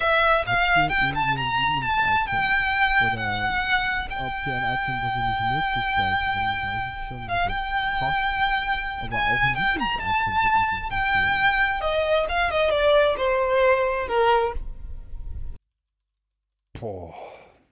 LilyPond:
\new Staff \with { instrumentName = "violin" } { \time 4/4 \tempo 4 = 132 e''4 f''4 g''8 a''8 ais''4 | a''4 g''2 fis''4~ | fis''4 g''2.~ | g''1 |
f''8 g''2.~ g''8 | gis''4 g''8 ais''8 a''2 | g''2 dis''4 f''8 dis''8 | d''4 c''2 ais'4 | }